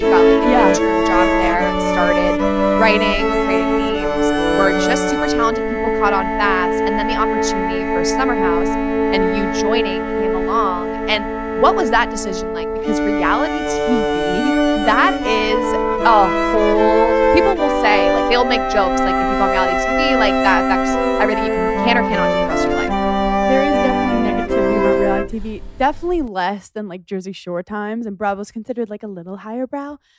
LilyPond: <<
  \new Staff \with { instrumentName = "violin" } { \time 4/4 \tempo 4 = 76 a'8 b'8 cis''4 d''4 e''4~ | e''4 fis''2 e''4~ | e''1~ | e''1~ |
e''16 fis''2.~ fis''8.~ | fis''16 e''8. d''16 c''4 d''4 e''8.~ | e''1 | d''8 e''16 f''16 d''2 c''4 | }
  \new Staff \with { instrumentName = "flute" } { \time 4/4 e'4 a'2 b'4 | a'1~ | a'1~ | a'1~ |
a'2.~ a'16 b'8.~ | b'4~ b'16 a'4 g'4.~ g'16~ | g'2. a'4~ | a'8 f'8 g'4. f'8 e'4 | }
  \new Staff \with { instrumentName = "viola" } { \time 4/4 cis'8 d'8 e'4 d'2 | cis'4 d'2 cis'4~ | cis'1~ | cis'1~ |
cis'16 d'2.~ d'8.~ | d'16 e'2 d'4 c'8.~ | c'1~ | c'2 b4 g4 | }
  \new Staff \with { instrumentName = "bassoon" } { \time 4/4 a4. gis8 fis4 g4 | a4 d8 e8 fis8 d8 a4~ | a1~ | a1~ |
a16 d'4 d4 d'8 cis'8 b8 a16~ | a16 gis4 a4 b4 c'8.~ | c'2~ c'8 b8 a8 g8 | f8 d8 g4 g,4 c4 | }
>>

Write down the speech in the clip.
You got like an Yeah. interim job there, started writing, creating memes, were just super talented people caught on fast. And then the opportunity for Summer House and you joining came along. And what was that decision like? Because reality TV, that is a whole people will say like they'll make jokes like if you go on reality TV, like that affects everything you can can or cannot do for the rest of your life. there is definitely negativity around reality TV. Definitely less than like Jersey Shore times, and Bravo's considered like a little higher brow.